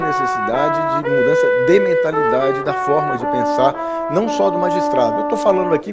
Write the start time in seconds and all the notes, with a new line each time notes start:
0.00 F#4
0.54 E4
1.03 B4
2.12 A4
2.39 G4
2.66 F#4
3.21 D4
3.73 E4
4.23 D4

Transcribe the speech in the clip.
necessidade de mudança de mentalidade, da forma de pensar, não só do magistrado. Eu estou falando aqui,